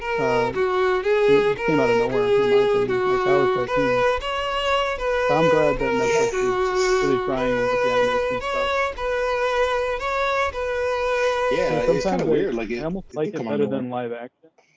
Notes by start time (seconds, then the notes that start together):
0.00 A#4
0.54 F#4
1.03 G#4
1.57 A#4
2.11 G#4
2.88 F#4
3.67 B4
4.20 C#5
4.98 B4
5.79 A#4
6.31 F#4
7.36 B4
8.40 C#5
8.96 B4
9.99 C#5
10.52 B4